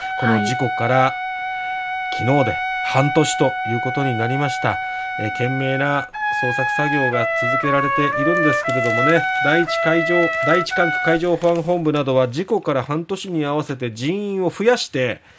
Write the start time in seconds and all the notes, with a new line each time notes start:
0.00 F#5
6.12 G#5
7.12 E5
7.62 C#5
8.12 D5
8.63 E5
9.14 F#5
9.66 E5
10.69 F#5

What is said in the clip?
この事故から、はい、昨日で半年ということになりました、えー、懸命な捜索作業が続けられているんですけれどもね第一海上第一管区海上保安本部などは事故から半年に合わせて人員を増やして